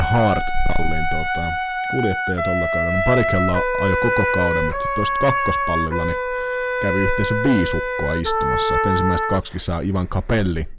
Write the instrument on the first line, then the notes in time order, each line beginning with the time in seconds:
trumpet
0.00 F#5
2.36 E5
3.53 B4
4.71 C#5
5.91 B4
8.24 A4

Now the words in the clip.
Hart-tallin tota, kuljettaja tuolla kaudella. Niin Barrichello ajoi koko kauden, mutta sitten tuosta kakkospallilla niin kävi yhteensä viisukkoa istumassa. Et ensimmäiset kaksi kisaa Ivan Capelli,